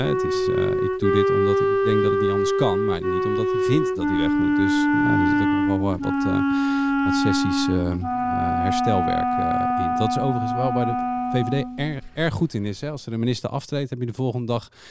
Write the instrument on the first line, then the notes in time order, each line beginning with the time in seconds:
clarinet
0.00 F#4
1.00 G4
2.99 F#4
3.97 D4
5.98 C#4
7.98 B3